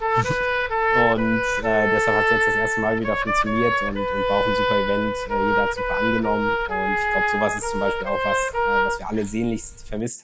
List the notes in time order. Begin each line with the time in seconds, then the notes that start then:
0.00 A4
0.23 B4
0.69 A4
1.17 B4
1.63 A4
3.04 C#5
3.25 D5
3.45 C#5
3.94 B4
5.29 A#4
5.76 B4
6.23 A#4
6.69 G#4
7.61 A#4
8.05 C5
8.53 A#4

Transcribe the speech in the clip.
Und äh, deshalb hat es jetzt das erste Mal wieder funktioniert und, und war auch ein super Event. Äh, jeder hat super angenommen. Und ich glaube, sowas ist zum Beispiel auch was, äh, was wir alle sehnlichst vermisst